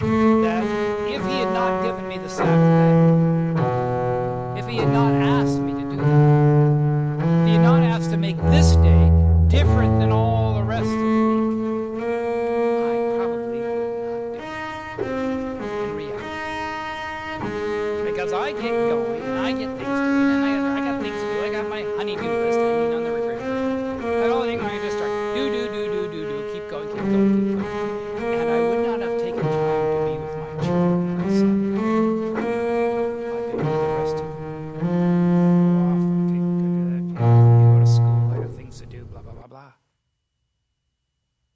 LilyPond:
\new Staff \with { instrumentName = "double bass" } { \time 4/4 \tempo 4 = 50 a8 gis8 fis4 e4 b,4 | cis4 d4 e4 e,4 | a,4 a4 ais2 | dis'8 c'8 gis8 dis'4 gis4 ais8 |
c'8 cis'4 gis4 ais4 c'8 | ais8 gis2 g8 gis8 ais8~ | ais8 dis4 f8 g8 a8 ais4 | dis4 f2 ais,4 | }